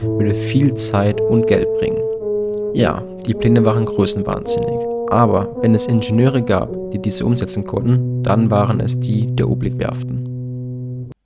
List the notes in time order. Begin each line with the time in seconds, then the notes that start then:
0.00 A2
1.11 A3
2.19 G#3
2.77 F#3
3.32 G#3
4.44 A#3
5.55 B3
6.69 F#3
7.78 B2